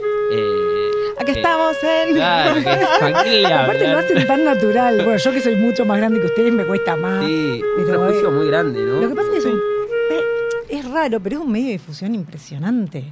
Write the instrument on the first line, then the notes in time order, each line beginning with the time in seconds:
clarinet
0.00 G#4
1.15 C#5
2.63 C5
6.07 A#4
7.58 G#4
8.72 G4
9.11 G#4
9.88 A#4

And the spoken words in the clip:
Eh, Aquí que- estamos en... Claro, que ¿a quién le Aparte lo hacen tan natural. Bueno, yo que soy mucho más grande que ustedes me cuesta más. Sí, un Pero, prejuicio eh, muy grande, ¿no? Lo que pasa es que es, un- eh, es raro, pero es un medio de difusión impresionante.